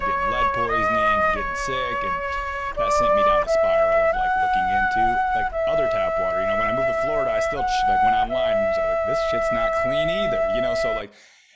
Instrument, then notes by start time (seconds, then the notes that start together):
flute
0.00 C#5
0.68 D#5
1.36 C#5
2.76 D5
3.45 E5
4.12 F#5
5.51 E5
7.56 F#5
8.29 E5